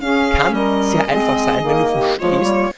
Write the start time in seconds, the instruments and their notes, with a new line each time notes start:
0.00 clarinet C#4, bassoon C#4, saxophone G#4, violin F5
0.52 bassoon G3, saxophone A#4, violin D#5
1.08 bassoon G#3, clarinet C4, saxophone G#4
1.62 bassoon D#3, clarinet A#3
1.91 saxophone G4
2.16 bassoon F3, clarinet G#3, saxophone F4, violin C#5
2.42 bassoon G3, clarinet A#3